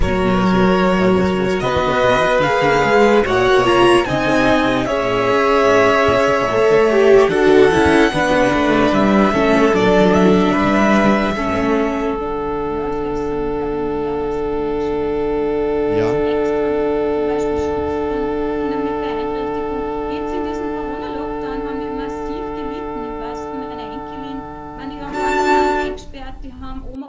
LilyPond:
<<
  \new Staff \with { instrumentName = "violin" } { \time 4/4 \tempo 4 = 74 cis''2 dis''4 f''4 | fis''8 ais''8 gis''4 e''2~ | e''4 fis''2 e''4 | d''8 e''2~ e''8 fis''4~ |
fis''1~ | fis''1~ | fis''1~ | fis''2. a''4 | }
  \new Staff \with { instrumentName = "violin" } { \time 4/4 ais'2 b'2 | cis''4 dis''4 cis''2~ | cis''4 a'4 b'4. a'8~ | a'4 b'4 a'2~ |
a'1~ | a'1~ | a'1~ | a'1 | }
  \new Staff \with { instrumentName = "viola" } { \time 4/4 fis'2. gis'4 | fis'8 f'8 dis'4 gis'2 | a'8 g'8 fis'8 e'8 d'4. cis'8 | d'2 cis'4 d'4~ |
d'1~ | d'1~ | d'1~ | d'2. fis'4 | }
  \new Staff \with { instrumentName = "cello" } { \time 4/4 fis2 b4 ais8 gis8 | ais4 c'4 cis'2 | a4 d'8 cis'8 b8 a8 g8 a8 | fis4 g4 a4 d4~ |
d1~ | d1~ | d1~ | d2. d'4 | }
>>